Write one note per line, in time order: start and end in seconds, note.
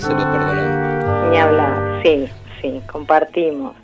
0.00 1.04 D3
0.00 0.53 C4
0.00 1.03 F#4
0.00 0.51 A4
0.51 2.09 A#3
0.51 2.06 G4
1.04 2.07 G2
1.04 2.08 D4